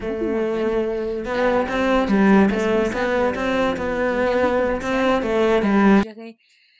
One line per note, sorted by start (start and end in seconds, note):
0.01 1.25 A3
1.25 1.66 B3
1.68 2.08 C4
2.08 2.49 G3
2.50 2.92 A3
2.92 3.34 B3
3.34 3.76 C4
3.77 4.81 B3
4.81 5.22 C4
5.22 5.62 A3
5.62 6.03 G3